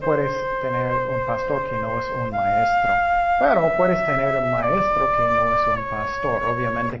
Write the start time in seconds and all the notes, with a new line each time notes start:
0.01 C5
2.31 F5
3.46 E5
4.62 D5
5.75 C#5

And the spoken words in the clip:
puedes tener un pastor que no es un maestro. Pero puedes tener un maestro que no es un pastor. Obviamente